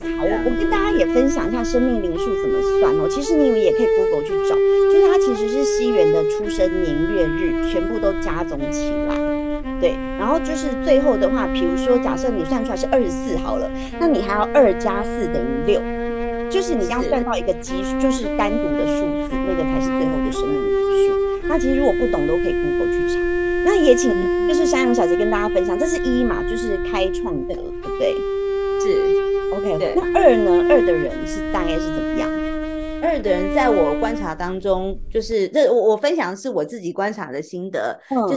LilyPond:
\new Staff \with { instrumentName = "viola" } { \time 4/4 \tempo 4 = 56 e'2 g'4 a'4 | g'4 gis'4 e'2 | d'4 c'2.~ | c'4 ais2.~ |
ais8 c'8 d'4 c'4 g'4 | f'1~ | f'2 g'2 | f'4 dis'2 d'4 | }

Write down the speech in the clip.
好，我我跟大家也分享一下生命灵数怎么算哦。其实你也可以 Google 去找，就是它其实是西元的出生年月日全部都加总起来。对，然后就是最后的话，比如说假设你算出来是二十四好了，那你还要二加四等于六，就是你这样算到一个基，就是单独的数字，那个才是最后的生命灵数。那其实如果不懂，都可以 Google 去查。那也请嗯就是山羊小姐跟大家分享，这是一嘛，就是开创的，对不对是。？OK，那二呢？二的人是大概是怎么样？二的人在我观察当中，就是这我我分享的是我自己观察的心得，就嗯。